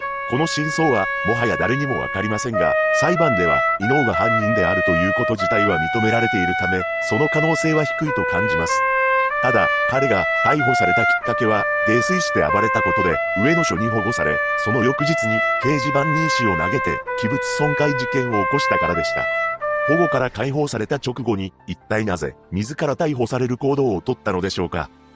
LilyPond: \new Staff \with { instrumentName = "trumpet" } { \time 4/4 \tempo 4 = 95 cis''1 | dis''4 e''4 fis''8 e''8 dis''4~ | dis''8 e''8 fis''4.~ fis''16 e''4~ e''16~ | e''8. b'4 c''4 d''4 e''16~ |
e''8. f''4 d''2 c''16~ | c''8. e''4 d''2 e''16~ | e''8. c''2~ c''16 b'4~ | b'4 c''4 e''4 d''4 | }